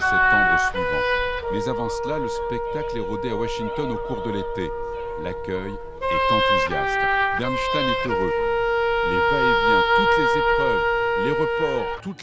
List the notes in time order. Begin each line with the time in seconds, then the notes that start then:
0.00 F#4
0.73 B4
1.42 A#4
6.00 C5
6.70 G4
7.43 C5
8.09 A#4